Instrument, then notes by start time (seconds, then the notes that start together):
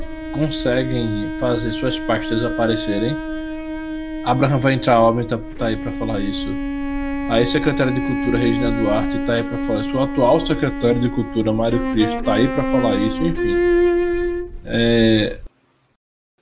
viola
0.00 D#4
5.57 C#4
11.70 C4
11.98 A#3
12.23 C4
13.35 F4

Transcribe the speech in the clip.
conseguem fazer suas pastas aparecerem. Abraham vai entrar, homem tá, tá aí para falar isso. A ex-secretária de Cultura, Regina Duarte, está aí para falar isso. O atual secretário de Cultura, Mário Frias, está aí para falar isso. Enfim. É...